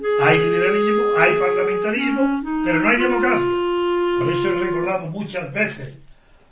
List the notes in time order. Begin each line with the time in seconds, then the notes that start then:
0.00 G#4
1.94 C#4
2.42 D#4
2.96 F4